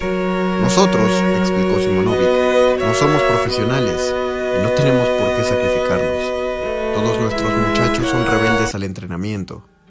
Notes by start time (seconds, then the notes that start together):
0.00 F#3 F#4 A#4 C#5
2.06 B3 B4 D#5
2.78 A#3 C#5 E5
3.47 B3 B4 D#5
6.64 A3
7.29 G#3 E4 E5
8.01 A#3 C#5 F#5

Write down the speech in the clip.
Nosotros, explicó Simonovic, no somos profesionales y no tenemos por qué sacrificarnos. Todos nuestros muchachos son rebeldes al entrenamiento.